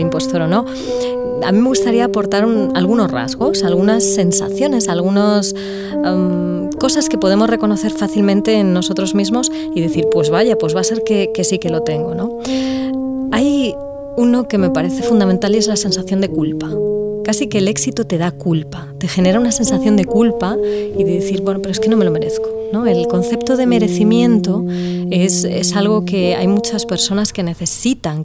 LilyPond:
\new Staff \with { instrumentName = "tuba" } { \time 4/4 \tempo 4 = 71 c'4 b4 g4 c'4 | g2. d'4 | dis'2.~ dis'8. a16~ | a4.~ a16 ais4 c'4 cis'16~ |
cis'4~ cis'16 c'8 ais8 gis8 fis8 dis8 gis16~ | gis8. cis2 cis'8 c'8 ais16~ | ais16 gis8 g4 a4~ a16 ais4 | f2. ais4 | }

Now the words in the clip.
impostor o no, a mí me gustaría aportar algunos rasgos, algunas sensaciones, algunas cosas que podemos reconocer fácilmente en nosotros mismos y decir, pues vaya, pues va a ser que, que sí que lo tengo, ¿no? Hay uno que me parece fundamental es la sensación de culpa. Casi que el éxito te da culpa, te genera una sensación de culpa y de decir, bueno, pero es que no me lo merezco. ¿no? El concepto de merecimiento es, es, algo que hay muchas personas que necesitan